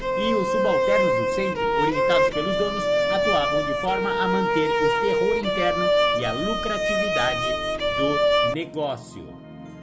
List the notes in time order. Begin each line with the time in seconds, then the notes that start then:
0.00 C5
1.54 A#4
1.92 C5
2.32 D5
3.87 A#4
5.44 D5
6.22 D#5
7.80 D5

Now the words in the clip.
e os subalternos do centro, orientados pelos donos, atuavam de forma a manter o terror interno e a lucratividade do negócio.